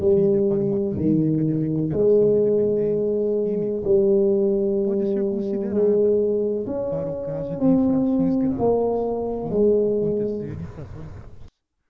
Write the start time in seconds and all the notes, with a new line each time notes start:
0.00 G3
0.96 D#3
1.93 G#3
3.84 G3
5.71 G#3
6.66 C#4
7.59 C4
8.58 A#3
9.49 G#3